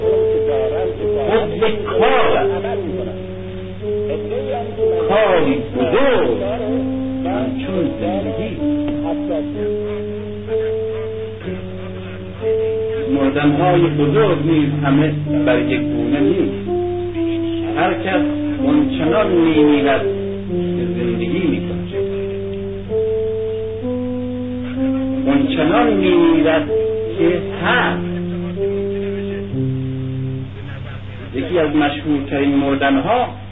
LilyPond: \new Staff \with { instrumentName = "tuba" } { \time 4/4 \tempo 4 = 63 a4 gis4 a8 g8 fis4 | gis4 a4 b4 c'4 | cis'4 d'4 gis4 a4 | fis4 a4 d2 |
d'4 g8 f'8 e'4 d'8 c'8 | ais8 a8 g8 f4. g4 | a4 b4 c'4 d'4 | a8 g8 f4 g4 c4 | }